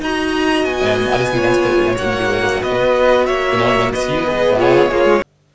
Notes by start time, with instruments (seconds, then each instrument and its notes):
0.00 cello D#4, viola F#4, violin D#5 A#5
0.64 cello B3, violin G#5
1.32 viola F4, violin C#5
1.96 cello A#3, viola F#4, violin F#5
2.60 cello B3, violin B4 D#5
3.26 cello A#3, violin C#5 E5
3.92 cello B3, violin B4 D#5
4.26 viola G#4
4.57 viola F4, violin G#4 C#5
4.88 cello A#3, violin F4, viola G#4
5.04 cello G#3